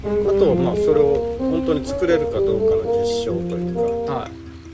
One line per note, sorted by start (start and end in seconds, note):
0.04 0.23 G#3
0.23 0.47 G3
0.47 0.71 F3
0.71 0.92 G#3
0.92 1.38 A#3
1.38 1.85 C4
1.86 2.10 C#4
2.10 2.33 A#3
2.35 2.58 G3
2.58 2.82 A3
2.84 3.28 A#3
3.28 3.75 F3
3.75 4.22 A#3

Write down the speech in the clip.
あとはまあそれを本当に作れるかどうかの実証というか。は